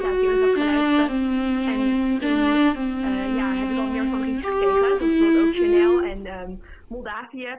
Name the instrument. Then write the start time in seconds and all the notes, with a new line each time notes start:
viola
0.00 F#4
0.56 D4
1.08 C4
2.22 D4
2.74 C4
4.43 G4
5.00 E4
5.54 F4